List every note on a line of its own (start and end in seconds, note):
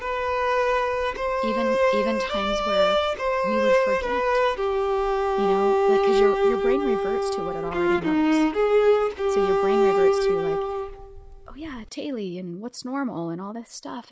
0.00 1.15 B4
1.16 2.29 C5
2.29 3.15 D5
3.18 4.02 C5
4.02 4.56 B4
4.56 7.71 G4
7.72 8.01 F4
8.03 8.54 D#4
8.54 9.11 G#4
9.17 10.89 G4